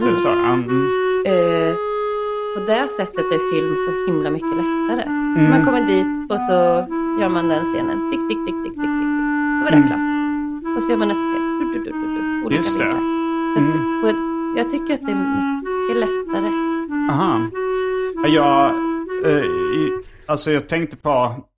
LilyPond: \new Staff \with { instrumentName = "clarinet" } { \time 4/4 \tempo 4 = 96 f'4 fis'4 gis'2~ | gis'4 fis'2 e'4 | d'2 b4 e'4~ | e'2 d'2~ |
d'4 e'2 dis'4 | e'1 | cis'4 fis'4 e'4 d'8 e'8 | fis'4 e'4. fis'16 g'16 fis'4 | }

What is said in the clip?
igen. det. Så. Mm. Eh, på det sättet är film så himla mycket lättare. Mm. Man kommer dit och så gör man den scenen. Dick, dick, dick, dick, dick, dick, dick. Då var det Mm. klart. Och så gör man nästa scen. Du, du, du, du, du. Olika Just det. Så Mm. på, jag tycker att det är mycket lättare. Aha. Ja, Jag, eh, alltså jag tänkte på,